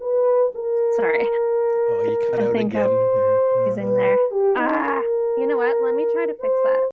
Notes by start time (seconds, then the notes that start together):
0.00 B4
0.54 A#4
2.72 C5
3.79 B4
4.31 G4
4.56 D#4
4.84 A#4
6.39 C5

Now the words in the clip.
sorry. Oh you cut I out again there. Uh... he's in there. Ah. You know what? Let me try to fix that.